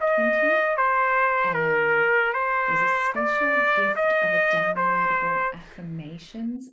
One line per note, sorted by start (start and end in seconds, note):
0.00 0.77 D#5
0.77 1.53 C5
1.53 2.33 A#4
2.33 3.13 C5
3.15 3.95 D5
3.95 4.75 D#5
4.76 5.56 C5